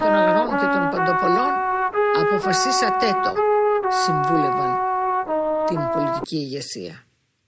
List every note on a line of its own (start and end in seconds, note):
0.00 0.47 D#4
0.50 0.96 C#4
0.96 1.92 F#4
1.93 2.41 G#4
2.42 3.35 F#4
3.35 3.82 G#4
3.82 5.26 F#4
5.27 5.74 D#4
5.74 6.22 E4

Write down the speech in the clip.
των αγρών και των παντοπολών, αποφασίσατε το, συμβούλευαν την πολιτική ηγεσία.